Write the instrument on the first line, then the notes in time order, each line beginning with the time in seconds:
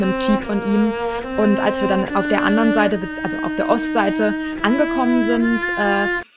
cello
0.00 C4
0.42 A#3
1.22 C4
2.09 D4
2.91 D#4
4.59 E4
5.40 F4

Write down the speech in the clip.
einem Jeep von ihm. Und als wir dann auf der anderen Seite, also auf der Ostseite angekommen sind, äh,